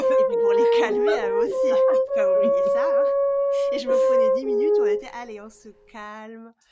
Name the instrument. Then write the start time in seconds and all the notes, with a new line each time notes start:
horn
0.00 C5
0.29 A#4
0.88 G#4
1.19 A#4
1.50 C5
2.07 C#5
3.85 C5
4.42 G#4